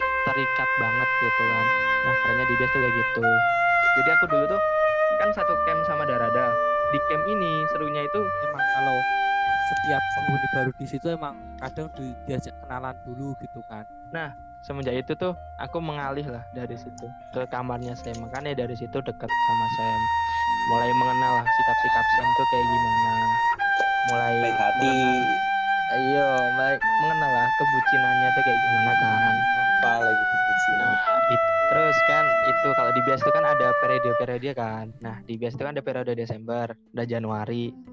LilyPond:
\new Staff \with { instrumentName = "trumpet" } { \time 4/4 \tempo 4 = 56 c''2. f''4 | dis''4 d''2. | g''2 f''2~ | f''1~ |
f''2 ais''2 | a''8. ais''4~ ais''16 g''2~ | g''4 a''4 g''2 | fis''4 e''2 d''4 | }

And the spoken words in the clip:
terikat banget gitu kan. Nah kerennya di BS tuh kayak gitu. Jadi aku dulu tuh kan satu camp sama Darada. Di camp ini serunya itu emang kalau setiap penghuni baru di situ emang kadang di- diajak kenalan dulu gitu kan. Semenjak itu tuh aku mengalih lah dari situ ke kamarnya Sam. Makanya dari situ deket sama Sam. Mulai mengenal lah sikap-sikap Sam tuh kayak gimana. Mulai baik hati. ayo mulai mengenal lah kebucinannya tuh kayak gimana kan. Apa lagi kebucinan? nah itu. Terus kan itu kalau di bias itu kan ada periode-periode kan. Nah di bias itu kan ada periode Desember ada Januari